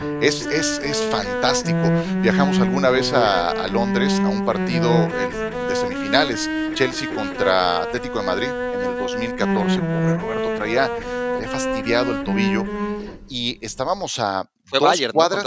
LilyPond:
\new Staff \with { instrumentName = "cello" } { \time 4/4 \tempo 4 = 147 d4 d'4 a4 b4 | e4 fis2 b,4 | b8 a8 g2 fis8 e8~ | e8 b8 a8 b4 cis'4 dis'8~ |
dis'8 e'8 dis'8 cis'8 b8 ais4 b8~ | b2. g8 fis8 | e4 a4 ais4 b4 | c'4 cis'4 g4 gis4 | }